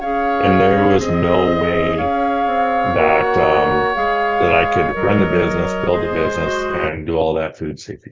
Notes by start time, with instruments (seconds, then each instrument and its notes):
0.00 bassoon C#4, clarinet G#4, oboe C#5, flute F5
0.98 bassoon C4, oboe D#5, flute D#5
1.96 bassoon C#4, oboe C#5, flute F5
2.46 bassoon C4
2.96 bassoon A#3, clarinet F#4, flute F#5
3.94 bassoon G#3, clarinet G#4, flute F5
4.93 bassoon F#3, clarinet A#4, flute D#5
5.91 bassoon G#3, clarinet G#4, oboe C5
6.41 clarinet F#4